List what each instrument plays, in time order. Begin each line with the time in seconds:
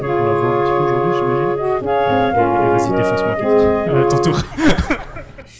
0.00 tuba C#3, saxophone F4, clarinet G#4, flute C#5
1.56 saxophone F#4, flute D#5
1.80 tuba C#4, saxophone G#4, clarinet C#5, flute F5
2.09 tuba C4
2.33 tuba A#3, saxophone C#4, clarinet F4
2.56 tuba G#3
2.86 tuba F#3, clarinet A#4, flute D#5
3.37 tuba G#3, saxophone C4, clarinet G#4
3.88 tuba C#3, saxophone F4, flute C#5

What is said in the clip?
qu'on la voit un petit peu aujourd'hui, j'imagine. Et, et, et vas-y défonce-moi Katie. à ton tour.